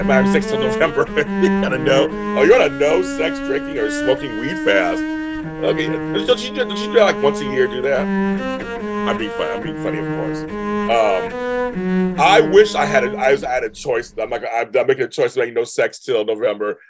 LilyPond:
\new Staff \with { instrumentName = "cello" } { \time 4/4 \tempo 4 = 143 g4 a4 ais8 gis8 g4 | dis4 gis4 cis'2~ | cis'4 d'4 dis'2~ | dis'4 dis2 gis4~ |
gis2. g4 | c'8 ais8 gis4 ais4 dis4~ | dis4 gis4 ais4 b4 | fis4 dis4 gis2 | }